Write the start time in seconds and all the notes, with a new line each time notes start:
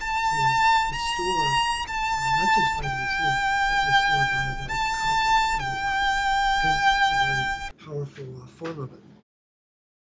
0.00 A5
0.92 A#5
1.87 A5
2.82 G5
4.68 A5
5.59 G5